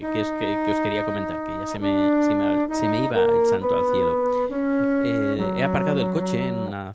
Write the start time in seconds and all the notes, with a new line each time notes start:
0.00 D#4
1.80 D4
2.68 D#4
3.13 A#3
3.60 B3
4.48 C#4
5.36 F#3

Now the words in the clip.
que es que, os quería comentar, que ya se me, se me, iba el santo al cielo. Eh, he aparcado el coche en una